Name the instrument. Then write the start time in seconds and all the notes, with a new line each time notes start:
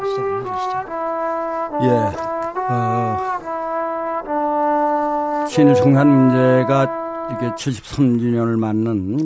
trombone
0.00 G4
0.43 F#4
0.86 E4
1.70 D4
2.14 E4
2.55 F#4
3.40 E4
4.24 D4
5.51 B3
5.93 E4